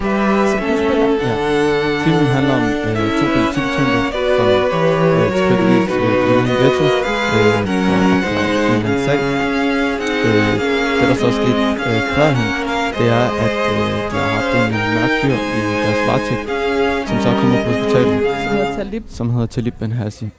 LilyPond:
<<
  \new Staff \with { instrumentName = "violin" } { \time 4/4 \tempo 4 = 102 e''2 fis''2~ | fis''4 e''4 fis''4 d''4 | cis''2 b'4 dis''4 | f''4 fis''2 f''4~ |
f''4 fis''4 f''4 dis''4 | f''4 fis''8 f''8 dis''2 | f''4 g''4 gis''2 | f''4 dis''2 f''4 | }
  \new Staff \with { instrumentName = "violin" } { \time 4/4 b'4 a'2.~ | a'4. b'8 cis''4 b'4~ | b'4 ais'4 fis'4 b'4~ | b'4 ais'4 c''4 gis'4~ |
gis'1~ | gis'4 ais'4 c''2 | cis''8 c''8 ais'4 c''2 | gis'4 ais'4 gis'2 | }
  \new Staff \with { instrumentName = "viola" } { \time 4/4 g'4 cis'4 d'2~ | d'4 e'4 cis'4 fis'4 | g'4 fis'8 e'8 dis'4 fis'4 | gis'4 cis'4 dis'4 cis'4~ |
cis'4 dis'4 cis'4 c'4 | cis'2 gis'2~ | gis'4 dis'2. | cis'2 c'4 gis4 | }
  \new Staff \with { instrumentName = "cello" } { \time 4/4 g4 a4 d2 | d'4 cis'4 ais4 b4 | e4 fis4 b,4 b8 ais8 | gis4 fis4 gis4 cis4 |
cis'4 c'4 ais4 gis4 | cis'8 c'8 ais4 gis2 | cis'4 dis'4 gis2 | cis'4 g4 gis4 cis4 | }
>>